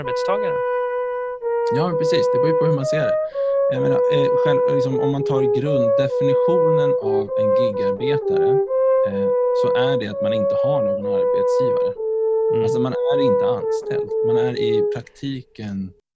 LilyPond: \new Staff \with { instrumentName = "horn" } { \time 4/4 \tempo 4 = 128 b'2. ais'4 | b'2 dis''4 cis''4 | b'2~ b'8 a'8 gis'4 | cis''4 b'2 g'8 c''8~ |
c''8 b'8 a'8 g'4 c''4 b'8~ | b'4. cis''2 b'8~ | b'4. a'2 b'8~ | b'4 a'8 gis'8 a'4 gis'4 | }